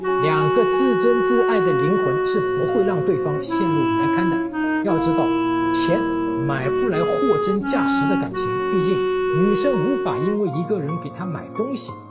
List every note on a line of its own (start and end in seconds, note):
0.00 3.45 F#4
3.47 4.50 E4
4.50 4.84 D#4
4.85 6.57 E4
6.59 6.90 F#4
6.90 7.59 G#4
7.59 8.28 C#4
8.31 10.38 F#4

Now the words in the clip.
两个自尊自爱的灵魂是不会让对方陷入难堪的。要知道，钱买不来货真价实的感情。毕竟，女生无法因为一个人给她买东西